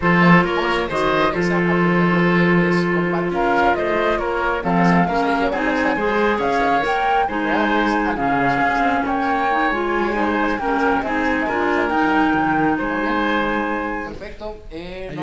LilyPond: <<
  \new Staff \with { instrumentName = "flute" } { \time 4/4 \tempo 4 = 136 c''4 cis''4 dis''4 c''4~ | c''2.~ c''8 f''8~ | f''8 dis''4 cis''4 f''4.~ | f''8 gis''2 f''4 g''8~ |
g''8 gis''2 f''4.~ | f''8 g''4. gis''2 | g''4 gis''2 g''4~ | g''4 gis''2. | }
  \new Staff \with { instrumentName = "oboe" } { \time 4/4 a'4 ais'4 c''4 a'4~ | a'2.~ a'8 ais'8~ | ais'8 c''4 ais'4 a'4 ais'8~ | ais'8 gis'4 c''4 cis''4.~ |
cis''8 c''2 gis'4.~ | gis'8 cis''2~ cis''8 c''4 | ais'4 gis'4 ais'2~ | ais'4 c''2. | }
  \new Staff \with { instrumentName = "clarinet" } { \time 4/4 f'2 fis'4 f'4~ | f'1~ | f'2~ f'8 c'4 cis'8~ | cis'8 dis'4 gis'2 ais'8~ |
ais'8 dis'2 cis'4.~ | cis'4. dis'8 f'4 dis'4 | cis'4 dis'4 f'4 dis'4~ | dis'1 | }
  \new Staff \with { instrumentName = "cello" } { \time 4/4 f4 ais4 dis4 f4~ | f2.~ f8 cis'8~ | cis'8 a4 ais4 f4 ais8~ | ais8 c'4 gis4 cis'4 ais8~ |
ais8 gis2 cis4 cis'8 | c'8 ais4. gis2 | ais4 c'4 d'4 dis'4 | dis4 gis2. | }
>>